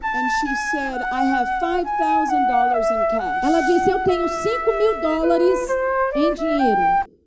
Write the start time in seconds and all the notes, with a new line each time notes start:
0.02 A5
0.45 G#5
0.92 F#5
1.84 G#5
2.28 F#5
2.73 E5
3.19 F#5
4.07 E5
5.21 B4
5.67 C5
6.11 D5
6.37 E5
6.58 G5